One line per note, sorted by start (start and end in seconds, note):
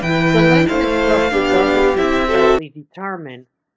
0.00 0.66 E3
0.00 0.65 B4
0.00 0.66 G5
0.07 1.30 E4
0.67 1.32 A3
0.67 1.31 C5
0.67 1.97 F5
1.30 1.96 B3
1.30 1.94 D4
1.30 2.28 G4
1.96 2.59 C4
1.96 2.28 E4
1.96 2.59 E5
2.28 2.59 F#4
2.28 2.59 A4